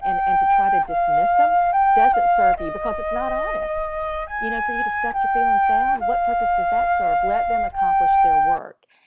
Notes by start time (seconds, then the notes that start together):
0.00 G5
0.86 F5
1.72 G5
2.13 F5
2.56 D#5
4.27 G#5
5.12 G5
5.99 F5
7.72 G5